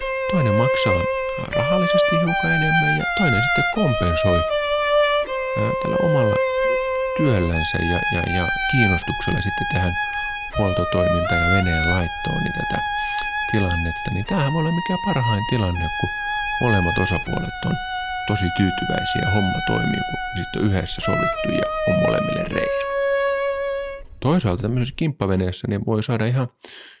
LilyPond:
\new Staff \with { instrumentName = "violin" } { \time 4/4 \tempo 4 = 80 c''2 d''4 g''4 | f''4 dis''4 d''4 c''4~ | c''2 gis''4 g''4 | gis''2 dis''4 f''8 fis''8 |
gis''2. ais''4~ | ais''4 gis''2 fis''4~ | fis''1 | e''8 dis''4. cis''2 | }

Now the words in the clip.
toinen maksaa rahallisesti hiukan enemmän ja toinen sitten kompensoi tällä omalla työllänsä ja, ja, ja kiinnostuksella sitten tähän huoltotoimintaan ja veneen laittoon niin tätä tilannetta, niin tämähän voi olla mikä parhain tilanne, kun molemmat osapuolet on tosi tyytyväisiä, homma toimii, kun sitten on yhdessä sovittu ja on molemmille reilu. Toisaalta tämmöisessä kimppaveneessä niin voi saada ihan